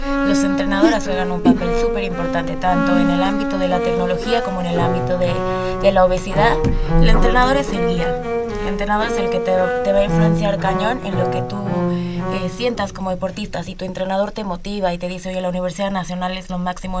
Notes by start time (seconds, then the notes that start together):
0.00 C#4
1.05 G#3
1.59 A#3
2.12 C4
2.66 C#4
3.70 A#3
4.24 B3
4.78 B2
5.27 F#3
6.34 D#3
6.88 E3
7.18 F#3
7.41 G#3
7.73 A#3
7.96 B3
8.22 A#3
8.49 G#3
9.05 A#3
9.58 B3
10.07 E3
10.63 F#3
11.14 B2
11.67 F3
12.20 F#3